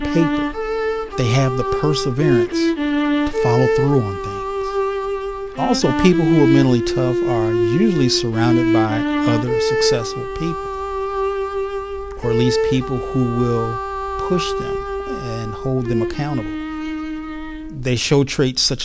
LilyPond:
\new Staff \with { instrumentName = "viola" } { \time 4/4 \tempo 4 = 108 d'4 a'4 g'2 | f'8 e'8 d'4 a'4 g'4~ | g'2 c'8 d'8 e'4 | f'2. e'4 |
d'4 a'4 g'2~ | g'2 a'4 g'4~ | g'1~ | g'8 f'8 dis'2. | }